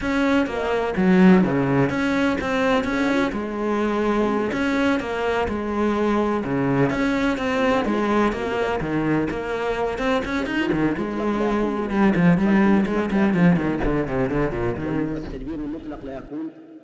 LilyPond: \new Staff \with { instrumentName = "cello" } { \time 4/4 \tempo 4 = 126 cis'4 ais4 fis4 cis4 | cis'4 c'4 cis'4 gis4~ | gis4. cis'4 ais4 gis8~ | gis4. cis4 cis'4 c'8~ |
c'8 gis4 ais4 dis4 ais8~ | ais4 c'8 cis'8 dis'8 dis8 gis4~ | gis4 g8 f8 g4 gis8 g8 | f8 dis8 d8 c8 d8 ais,8 dis4 | }